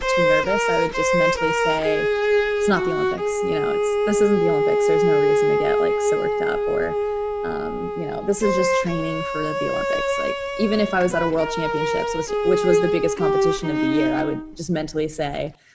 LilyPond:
\new Staff \with { instrumentName = "violin" } { \time 4/4 \tempo 4 = 132 c''4 ais'4 c''4 ais'4 | gis'2 fis'4 gis'4~ | gis'1~ | gis'1~ |
gis'2~ gis'8 c''4 cis''8~ | cis''1~ | cis''8 b'8 ais'2 gis'4~ | gis'4 g'4 dis'2 | }